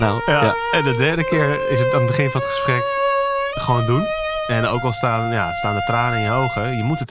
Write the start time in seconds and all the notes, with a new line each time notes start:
0.00 A#4
1.18 C5
2.35 C#5
3.52 D#5
4.73 F5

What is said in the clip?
nou. Ja. En de derde keer is het aan het begin van het gesprek gewoon doen. En ook al staan, ja, staan de tranen in je ogen, je moet het